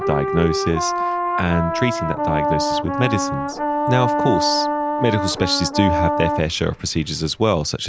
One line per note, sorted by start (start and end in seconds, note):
0.00 0.71 G4
0.73 1.44 F4
1.45 2.15 E4
2.15 2.84 D4
2.84 3.56 C#4
3.57 5.35 D4
5.37 5.72 C#4
5.72 6.43 D4